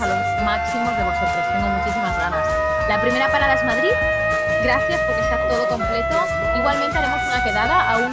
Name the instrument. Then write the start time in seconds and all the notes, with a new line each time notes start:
trumpet
0.00 F5
2.31 D#5
5.78 E5
6.93 F#5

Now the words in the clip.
a los máximos de vosotros. Tengo muchísimas ganas. La primera parada es Madrid, Gracias porque está todo completo. Igualmente haremos una quedada, aún